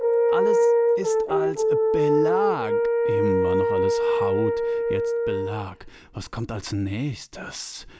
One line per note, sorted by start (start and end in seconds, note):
0.00 1.02 A#4
1.02 1.28 A4
1.28 1.54 G4
1.55 2.59 A4
2.59 5.69 A#4